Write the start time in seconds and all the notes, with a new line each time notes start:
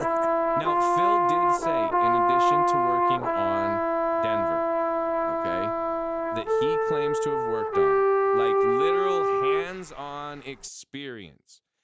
0.00 E4
0.64 F4
1.60 E4
1.91 F4
3.24 E4
6.45 A4
7.72 G4